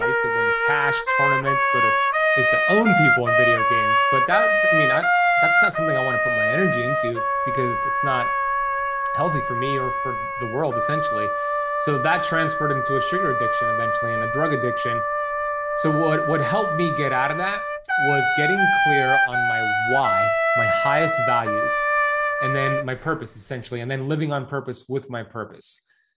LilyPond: \new Staff \with { instrumentName = "trumpet" } { \time 4/4 \tempo 4 = 84 ais'4. c''8 cis''4 dis''4 | f''8 dis''8 cis''4 dis''4 f''4 | dis''2 cis''2~ | cis''2. d''4~ |
d''1~ | d''1~ | d''4 fis''4 g''4 fis''4 | e''2 d''2 | }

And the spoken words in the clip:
I used to win cash tournaments, go to, I used to own people in video games. But that, I mean, I, that's not something I want to put my energy into because it's, it's not healthy for me or for the world, essentially. So that transferred into a sugar addiction eventually and a drug addiction. So what, what helped me get out of that was getting clear on my why, my highest values, and then my purpose essentially, and then living on purpose with my purpose.